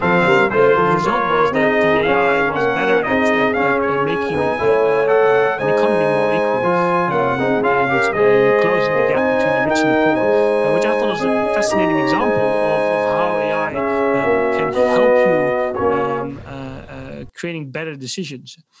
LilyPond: <<
  \new Staff \with { instrumentName = "trumpet" } { \time 4/4 \tempo 4 = 118 f''4 c''4 cis''4 dis''4 | f''4 fis''4 dis''4 f''8 cis''8 | gis''2 fis''4 gis''4~ | gis''2 fis''4 f''4 |
dis''2 gis''4 g''4 | gis''2. ais''4 | gis''2. e''4~ | e''4 dis''2 cis''4 | }
  \new Staff \with { instrumentName = "horn" } { \time 4/4 a'8 ais'8 c''8 a'8 ais'4 gis'4~ | gis'4 ais'4 gis'2~ | gis'4 cis''2 c''4~ | c''2 cis''8 gis'4 ais'8 |
c''2. ais'4 | c''2 dis''4. cis''8 | c''2. gis'4 | fis'1 | }
  \new Staff \with { instrumentName = "trombone" } { \time 4/4 c'4 f'2 dis'4 | cis'2 dis'4 cis'4~ | cis'8 dis'8 e'4 a'4 dis'4~ | dis'4 f'4. dis'8 f'8 g'8 |
gis'2 dis'2~ | dis'2 gis'4 g'4 | dis'2. cis'4~ | cis'4 b2 cis'4 | }
  \new Staff \with { instrumentName = "tuba" } { \time 4/4 f8 g8 a8 f8 ais4 c'4 | cis'4 ais4 c'4 cis'4~ | cis'8 b8 a2 gis4~ | gis4 f4 ais8 c'8 cis'4 |
gis4. ais8 c'8 cis'8 dis'4 | gis2 c'8 cis'8 dis'4 | gis2. cis'4 | ais4 b2 ais4 | }
>>